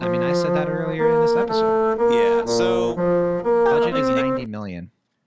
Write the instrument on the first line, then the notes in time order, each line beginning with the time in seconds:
bassoon
0.00 F3
0.97 A#3
1.47 A3
1.97 A#3
2.44 A#2
2.96 F3
3.43 A#3
3.90 C4